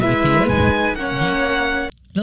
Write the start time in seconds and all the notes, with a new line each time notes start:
0.00 G#3 E4 B4 E5
0.48 D#4 G#5
0.95 A#3 C#4 C#5 F#5